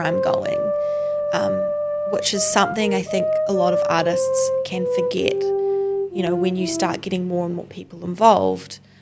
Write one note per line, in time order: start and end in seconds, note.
0.00 0.43 C5
0.43 2.31 D5
2.33 2.55 D#5
2.55 2.79 F5
2.80 3.03 A#4
3.06 3.52 D#5
3.52 3.97 D5
3.97 4.68 C5
4.70 5.16 B4
5.16 6.10 G4
6.11 6.55 F4
6.55 7.03 E4